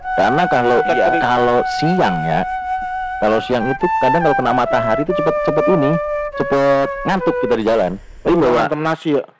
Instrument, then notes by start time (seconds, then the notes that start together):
flute
0.00 F#5
3.58 G5
3.79 A5
4.20 G5
4.41 F#5
4.63 E5
5.08 D5
6.31 C#5
7.18 B4